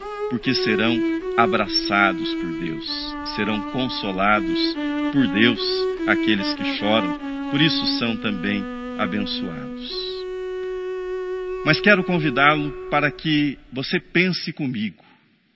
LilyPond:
\new Staff \with { instrumentName = "viola" } { \time 4/4 \tempo 4 = 146 gis'4 fis'4 e'4 fis'4 | e'2. d'4~ | d'2~ d'8 e'4 d'8~ | d'8 cis'4 fis'4 e'4 d'8 |
cis'8 d'4 cis'2 b8~ | b1 | fis'1~ | fis'1 | }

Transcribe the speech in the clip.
porque serão abraçados por Deus, serão consolados por Deus aqueles que choram, por isso são também abençoados. Mas quero convidá-lo para que você pense comigo.